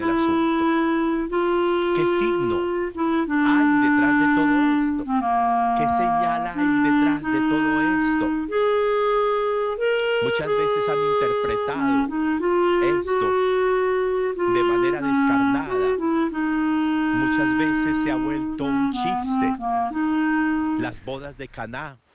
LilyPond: \new Staff \with { instrumentName = "clarinet" } { \time 4/4 \tempo 4 = 92 e'2 f'2~ | f'8 e'8 d'2~ d'8. c'16 | ais2 d'4 dis'4~ | dis'4 gis'2 ais'4 |
gis'2 cis'8 dis'8 f'4 | fis'2 f'4 cis'4 | fis'8 e'8 dis'2.~ | dis'8 cis'8 b8 c'8 ais8 dis'4. | }